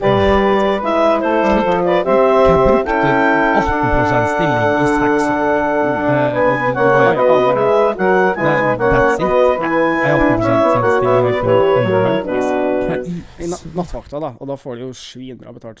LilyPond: <<
  \new Staff \with { instrumentName = "clarinet" } { \time 4/4 \tempo 4 = 147 d''2 e''4 c''4~ | c''8 d''8 e''2 g''4~ | g''4 fis''2.~ | fis''2.~ fis''8 gis''8~ |
gis''8 fis''4 dis''4 e''4 fis''8~ | fis''8 gis''4 fis''4 dis''4 gis''8~ | gis''4. e''4 fis''8 e''8 d''8 | cis''2 b'2 | }
  \new Staff \with { instrumentName = "saxophone" } { \time 4/4 b'2. a'4~ | a'8 b'8 c''2 a'4~ | a'1~ | a'2.~ a'8 b'8~ |
b'8 cis''4 b'2 ais'8~ | ais'8 b'4 cis''4 b'4.~ | b'4. cis''2 b'8~ | b'4 ais'4 fis'2 | }
  \new Staff \with { instrumentName = "horn" } { \time 4/4 g'2 e'2 | f'4 g'2 e'4~ | e'4 d'2.~ | d'1~ |
d'8 cis'4 fis'4 gis'4 fis'8~ | fis'8 e'8 dis'8 cis'4 fis'4 e'8~ | e'2~ e'8 fis'4. | g'4 fis'8 e'8 d'2 | }
  \new Staff \with { instrumentName = "bassoon" } { \time 4/4 g2 gis4 a8 g8 | f4 c'2 cis'4~ | cis'4 d'2 d4~ | d2~ d8 d'4 b8~ |
b8 ais4 b4 gis4 fis8~ | fis8 gis4 ais4 b4 e8~ | e8 e'8 d'8 cis'8 b8 ais8 b4 | e4 fis4 b,2 | }
>>